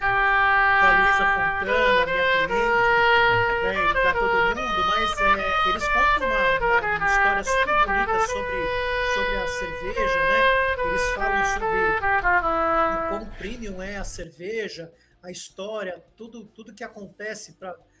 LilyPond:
\new Staff \with { instrumentName = "oboe" } { \time 4/4 \tempo 4 = 145 g'1 | b'4 c''4 ais'2~ | ais'4 d''8 c''8 ais'4 dis''4~ | dis''8 d''8 dis''4 d''4 c''4 |
ais'8 gis'8 g'4 c''8 d''8 g'8 a'8 | b'1 | c''2 b'4 g'4 | a'4 g'8 f'8 e'2 | }